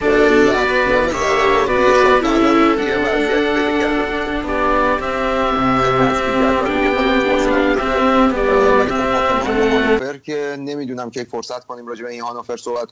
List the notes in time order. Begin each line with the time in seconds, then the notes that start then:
0.00 D4 F#4 A4 D5
0.55 B3 B4
1.11 A#3 G4 C#5 E5
1.66 B3 F#4 B4 D5
2.20 C#4 E4 A4 E5
2.77 D4 F#5
4.43 B3 G4 D5
4.99 C4 E5
5.56 C3
6.09 C4
6.64 B3 D4 G5
6.94 C4
7.24 D4
7.50 F5
7.77 C4 E5
8.30 G3 B3 D5
8.87 C4 E5
9.44 A3 A4 F#5